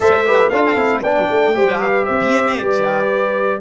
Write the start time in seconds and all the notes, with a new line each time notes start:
0.00 A3 A4 C5 E5
0.26 G4 B4
0.49 D4 F4 A4 F5
0.76 C4 E4
1.02 B3 D4 D5 G5
1.30 A3
1.54 G3 G4 C5
1.80 B4 F5
2.05 C4 C5 E5
2.57 G3 B4 D5